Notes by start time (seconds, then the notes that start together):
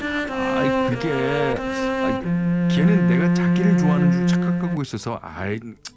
0.00 D4
0.28 C4
0.93 A#3
1.57 C4
2.24 F3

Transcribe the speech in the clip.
아, 그게 아, 걔는 내가 자기를 좋아하는 줄 착각하고 있어서 아이